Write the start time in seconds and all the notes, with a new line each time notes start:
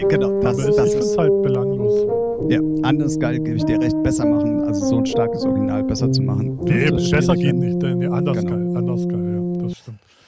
0.00 G3
0.61 G#3
1.21 G3
1.78 G#3
2.08 A#3
2.40 D#3
3.58 D#4
4.20 D4
4.79 C4
5.12 A#3
5.40 C4
5.98 C3
6.61 F3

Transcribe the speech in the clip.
genau, das, aber es, das ich finde ist es halt belanglos. Ja anders geil, gebe ich dir recht, besser machen, also so ein starkes Original besser zu machen. Nee, besser geht werden. nicht. denn- Nee, anders Genau. geil, anders geil, ja, das stimmt.